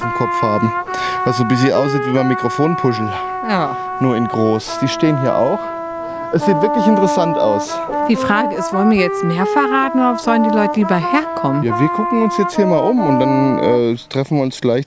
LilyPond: \new Staff \with { instrumentName = "trombone" } { \time 4/4 \tempo 4 = 139 f'2 fis'2 | gis'4 fis'2.~ | fis'2~ fis'8. e'4~ e'16~ | e'2~ e'8. d'4~ d'16~ |
d'4.~ d'16 e'8 d'8 c'8 d'8 e'16~ | e'16 fis'8 g'4 gis'4 e'4 d'16~ | d'4 e'8 f'8 e'4 f'4~ | f'4 dis'4 d'2 | }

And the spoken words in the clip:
dem Kopf haben. Was so ein bisschen aussieht wie beim Mikrofonpuschel. Ja. Nur in groß. Die stehen hier auch. Es sieht wirklich interessant aus. Die Frage ist, wollen wir jetzt mehr verraten oder sollen die Leute lieber herkommen? Ja, wir gucken uns jetzt hier mal um und dann äh, treffen wir uns gleich